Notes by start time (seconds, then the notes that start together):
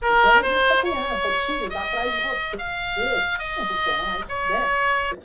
0.02 A#4
0.42 C5
0.84 C#5
1.69 D#5
2.58 F5
3.39 D#5
4.29 C#5